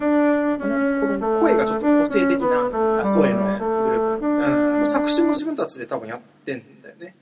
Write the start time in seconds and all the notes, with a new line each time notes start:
0.00 D4
0.58 C#4
1.21 A3
1.81 D4
2.09 C#4
2.39 B3
2.72 A3
3.02 G3
3.58 A3
4.20 D4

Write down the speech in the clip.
またねこの声がちょっと個性的なあそう声のグループなので、作詞も自分たちで多分やってんだよね。